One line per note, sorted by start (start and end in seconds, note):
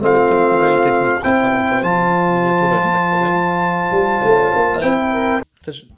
0.00 1.20 A3
0.00 1.20 C4
0.00 1.22 F4
0.00 1.23 F5
1.22 1.82 C4
1.22 1.83 E4
1.22 5.12 C5
1.22 1.83 G5
1.82 3.91 F3
1.82 4.81 F4
1.82 4.81 A5
3.91 4.21 G3
4.23 4.53 A3
4.55 4.83 A#3
4.81 5.42 C4
4.81 5.41 E4
4.81 5.41 G5
5.12 5.42 A#4